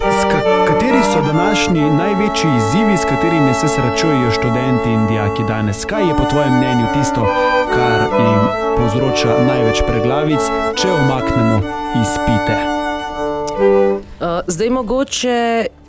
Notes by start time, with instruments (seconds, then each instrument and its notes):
0.00 bassoon G3, saxophone G4 A#4, violin D5
0.42 bassoon F#3, saxophone D4 A4
0.87 bassoon G3, saxophone A#4, violin E5
1.08 violin F5
1.22 violin G5
1.31 bassoon D3, saxophone A4, violin F5
1.74 bassoon A3, saxophone C#4, violin E5
5.92 bassoon D4, saxophone D4, violin F#5
6.80 bassoon C#4
7.20 bassoon B3, saxophone B4, violin G5
7.64 bassoon A3, saxophone F#4, violin F#5
8.09 bassoon G3, saxophone B4, violin E5
8.51 bassoon A3, saxophone C#4 A4
8.79 violin D5
8.97 bassoon D3, saxophone F#4
10.29 bassoon A3, saxophone C#4, violin E5
10.73 bassoon B3, saxophone D4, violin F#5
11.14 bassoon C#4, saxophone E4, violin E5
11.59 bassoon D4, saxophone D4, violin F#5
13.11 bassoon D3
13.54 bassoon G3, saxophone G4, violin B4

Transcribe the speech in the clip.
Kateri so današnji največji izzivi, s katerimi se srečujejo študenti in dijaki danes? Kaj je po tvojem mnenju tisto, kar jim povzroča največ preglavic, če omaknemo izpite? Uh, zdaj mogoče,